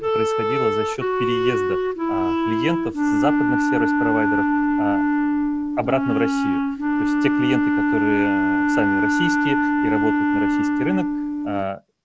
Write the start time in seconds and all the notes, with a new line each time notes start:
0.00 A4
0.97 F#4
1.95 E4
2.92 D4
5.82 C#4
6.77 D4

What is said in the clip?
это происходило за счет переезда а, клиентов с западных сервис-провайдеров а, обратно в Россию. То есть те клиенты, которые а, сами российские и работают на российский рынок, а,